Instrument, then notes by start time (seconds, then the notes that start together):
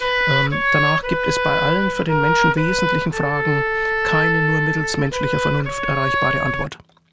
oboe
0.00 B4
0.50 C#5
1.02 B4
2.07 A#4
2.56 B4
3.12 A4
5.11 B4
5.64 C#5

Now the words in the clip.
Ähm, danach gibt es bei allen für den Menschen wesentlichen Fragen keine nur mittels menschlicher Vernunft erreichbare Antwort.